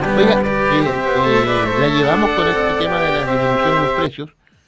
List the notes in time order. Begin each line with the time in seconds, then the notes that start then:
0.00 G3 B3 D4 G4
0.42 G4 B4 D5
0.84 C4 C5 E5
1.04 B3
1.24 A3 A4
1.44 G#3 B4 D5
1.64 A3 A4 C5
1.84 C#5
2.02 D4 D5 F#5
2.49 C4
2.84 B3 G4 G5
3.24 C4 C5 E5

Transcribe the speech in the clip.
Oiga, eh, la llevamos con este tema de las disminuciones en los precios.